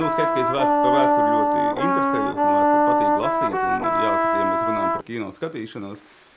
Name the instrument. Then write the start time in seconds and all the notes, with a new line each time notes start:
trombone
0.00 E4
0.58 D4
1.77 C#4
2.35 D4
3.22 E4
3.51 F#4
3.82 E4